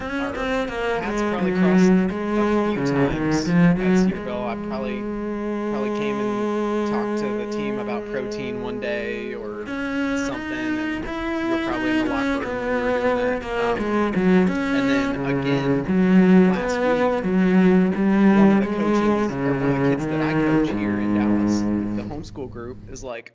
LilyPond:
\new Staff \with { instrumentName = "cello" } { \time 4/4 \tempo 4 = 87 cis'8 c'8 ais8 gis8 fis4 gis4 | cis8 dis8 f8 fis8 gis2~ | gis1~ | gis2 cis'4 dis'4 |
e'4 dis'8 cis'8 b4. ais8 | gis8 fis8 cis'4 cis4 fis4 | b4 fis4 g4 gis4 | cis4 dis4 gis,2 | }